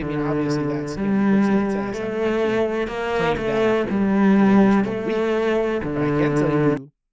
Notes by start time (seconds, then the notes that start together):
0.00 D3
0.96 G3
1.93 A3
2.87 A#3
3.37 A3
3.89 G3
4.84 A3
5.83 D3